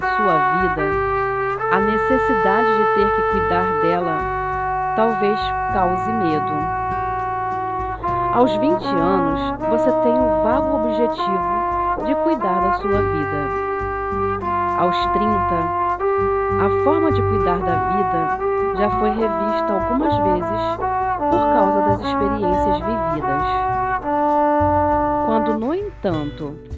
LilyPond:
\new Staff \with { instrumentName = "trombone" } { \time 4/4 \tempo 4 = 75 fis'4 g'4 a'2~ | a'4 fis'2.~ | fis'2 f'8 dis'8 cis'4 | dis'2 f'4 dis'8 f'8 |
g'2 f'2 | g'2 fis'4 g'8 fis'8 | e'4 d'8 e'8 fis'8 d'4 cis'8 | d'8 e'8 fis'4 d'2 | }